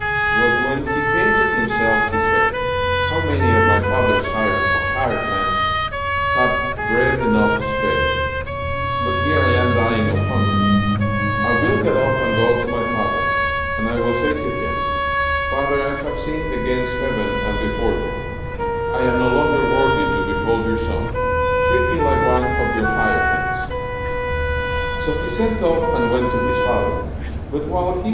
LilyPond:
\new Staff \with { instrumentName = "oboe" } { \time 4/4 \tempo 4 = 71 gis'4 a'4 gis'8 a'8 b'4 | a'8 b'8 cis''4 dis''4 cis''4 | gis'8 ais'8 c''4 cis''2 | dis''4 cis''4 c''4 cis''4~ |
cis''8 c''8 cis''2 b'4~ | b'2 ais'2~ | ais'4 b'4 a'8 gis'8 fis'4 | b'2~ b'8 ais'8 b'4 | }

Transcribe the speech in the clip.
But when he came to himself, he said, How many of my father's hired, hired hands have bread enough to spare? But here I am dying of hunger. I will get up and go to my father, and I will say to him, Father, I have sinned against heaven and before you. I am no longer worthy to be called your son. Treat me like one of your hired hands. So he sent off and went to his father. But while he